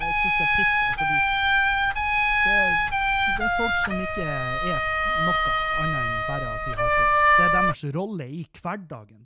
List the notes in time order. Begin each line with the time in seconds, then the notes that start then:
0.00 G#5
0.97 G5
1.95 G#5
2.91 G5
3.39 F5
3.89 D#5
6.77 D5